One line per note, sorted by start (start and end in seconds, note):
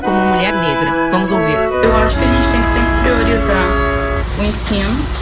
0.00 0.44 D#4
0.00 0.44 F#4
0.00 1.26 B4
0.00 0.42 F#5
0.42 0.85 E4
0.42 1.50 E4
0.42 1.26 G#5
0.85 1.27 E3
1.26 1.70 A3
1.26 1.68 C#5
1.26 1.70 E5
1.51 2.14 F#4
1.69 2.09 B3
1.69 1.89 B4
1.69 2.13 D#5
1.89 2.10 A4
2.09 2.51 C#4
2.09 3.39 E4
2.09 3.38 G#4
2.09 4.23 E5
2.56 2.98 G#3
2.98 4.23 C#4
3.38 4.23 G#4
3.38 4.23 C#5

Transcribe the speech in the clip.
como mulher negra. Vamos ouvir. Eu acho que a gente tem que sempre priorizar o ensino